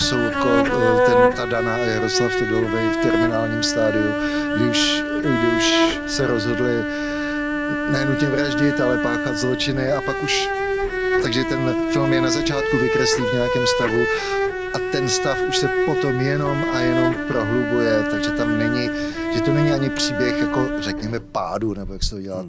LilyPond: \new Staff \with { instrumentName = "cello" } { \time 4/4 \tempo 4 = 91 d'8 cis'8 b4 fis'2 | e'4 d'2. | e'4 d'2.~ | d'2. g'4~ |
g'8 fis'8 e'2 a'4 | b'4 a'8 g'8 fis'2~ | fis'4 e'4 d'2~ | d'4 e'4 d'2 | }